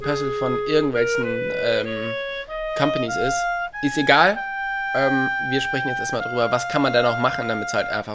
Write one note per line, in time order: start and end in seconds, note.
0.01 0.93 G#4
0.93 1.23 A#4
1.24 1.84 B4
1.84 2.46 C#5
2.47 3.07 D#5
3.07 3.69 F5
3.72 4.34 G#5
4.34 6.18 G5
6.18 8.04 F5